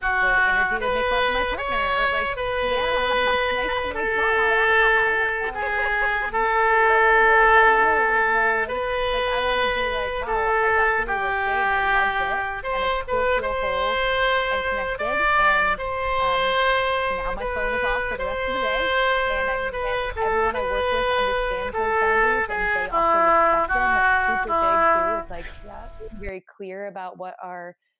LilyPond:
\new Staff \with { instrumentName = "oboe" } { \time 4/4 \tempo 4 = 76 fis'4 b'4 cis''4 b'4~ | b'4 a'2 gis'4 | a'2. b'4~ | b'4 a'4 g'2 |
c''8 b'8 c''2 d''4 | c''2 b'4 c''4~ | c''4 b'8 a'8 b'4. a'8~ | a'8 gis'8 e'4 fis'4 e'4 | }